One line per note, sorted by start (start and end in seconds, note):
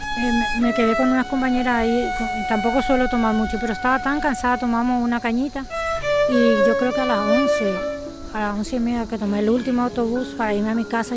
0.00 0.60 G#5
0.61 1.20 E5
1.20 5.70 F#5
5.70 6.00 E5
6.02 6.31 D5
6.31 6.89 C#5
6.89 8.09 D5